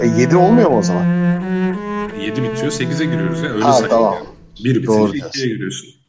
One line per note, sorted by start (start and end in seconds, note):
0.00 0.71 E3
0.71 1.41 F3
1.41 1.74 F#3
1.74 2.09 G#3
2.10 2.80 A3
2.80 3.50 E3
3.50 4.21 A3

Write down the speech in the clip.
E, 7 olmuyor mu o zaman? 7 bitiyor 8'e giriyoruz ya. Öyle ha, tamam. Ya. 1 bitince 2'ye giriyorsun.